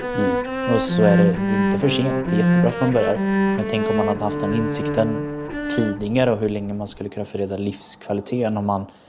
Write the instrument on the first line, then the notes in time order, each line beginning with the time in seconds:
cello
0.00 B3
0.45 C4
0.88 F3
1.37 G3
1.79 C3
2.25 F3
2.69 A#3
2.93 A3
3.15 G3
3.59 A3
4.15 D3
5.51 D4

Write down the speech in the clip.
Mm. Och så är det, det är inte för sent. Det är jättebra att man börjar. Men tänk om man hade haft den insikten tidigare och hur länge man skulle kunna förreda livskvaliteten om man